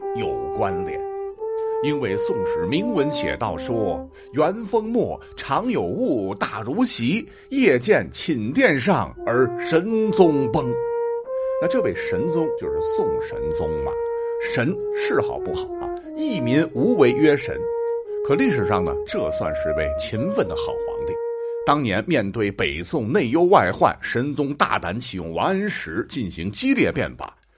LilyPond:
\new Staff \with { instrumentName = "horn" } { \time 4/4 \tempo 4 = 88 g'2 a'4 ais'4 | d'4 c'4 g'2~ | g'1~ | g'4. f'4 a'4 ais'8~ |
ais'8 c''4 ais'4 a'4 ais'8~ | ais'4. gis'4 fis'8 f'8 dis'8~ | dis'8 gis'4 ais'4 gis'4. | dis''4. cis''8 ais'2 | }